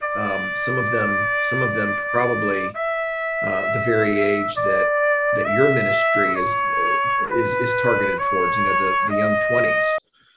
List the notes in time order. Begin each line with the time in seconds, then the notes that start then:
0.01 D5
2.74 E5
4.55 D5
5.44 E5
6.35 C#5
7.30 B4
8.18 C#5
9.10 D#5